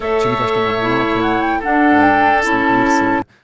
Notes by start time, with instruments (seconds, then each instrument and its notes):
0.00 bassoon A3, clarinet A4, oboe C#5, flute E5
0.81 clarinet E4
1.21 flute F#5
1.41 flute G5
1.59 clarinet D4, oboe A4, flute F#5
1.65 bassoon D4
2.01 flute G5
2.42 bassoon C#4, clarinet E4, flute A5